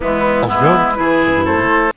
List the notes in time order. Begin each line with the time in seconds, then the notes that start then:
0.00 E3 G#3 B3 E4
0.46 G#3 B3 E4 B4
0.95 E3 E4 G#4
1.44 A3 A4 C5